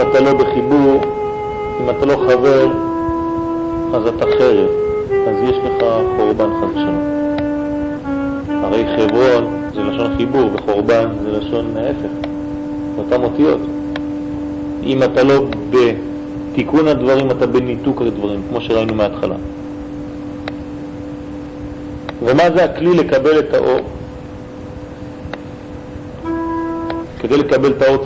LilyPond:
\new Staff \with { instrumentName = "saxophone" } { \time 4/4 \tempo 4 = 71 gis'2~ gis'8 fis'8 e'4~ | e'4 gis'4 g'4 fis'8 e'8 | d'4. cis'8 d'4. cis'8~ | cis'8 d'2.~ d'8~ |
d'1~ | d'1~ | d'1~ | d'2. e'4 | }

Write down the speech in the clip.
אתה לא בחיבור, אם אתה לא חבר, אז אתה חרב, אז יש לך חורבן חס ושלום. הרי חברון זה לשון חיבור וחורבן זה לשון ההפך, אותם אותיות. אם אתה לא בתיקון הדברים, אתה בניתוק הדברים, כמו שראינו מההתחלה. ומה זה הכלי לקבל את האור? כדי לקבל את האור